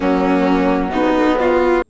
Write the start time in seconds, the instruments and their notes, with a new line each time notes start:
0.00 bassoon F#3, viola A#3, violin C#4, flute F#4
0.89 viola B3, bassoon B3, violin D#4
1.39 violin F4